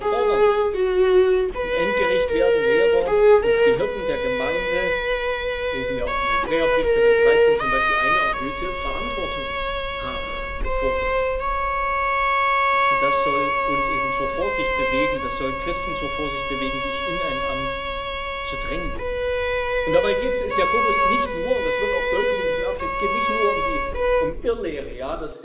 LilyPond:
\new Staff \with { instrumentName = "viola" } { \time 4/4 \tempo 4 = 79 gis'4 fis'4 b'4 ais'4 | gis'8 ais'8 b'2. | cis''8 b'8 ais'4 dis''4 cis''4~ | cis''2 c''4 cis''4~ |
cis''2. c''4 | cis''1~ | cis''4 b'2 cis''4 | b'2 cis''4. b'8 | }